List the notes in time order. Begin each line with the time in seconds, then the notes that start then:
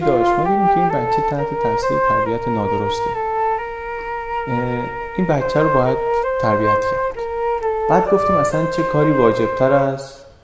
0.00 F4
0.44 G4
0.89 A4
1.37 A#4
1.82 C5
2.25 A#4
3.14 A4
3.57 A#4
5.39 C5
5.85 A#4
6.23 C5
7.15 A#4
7.61 A4
8.06 D5
8.51 C5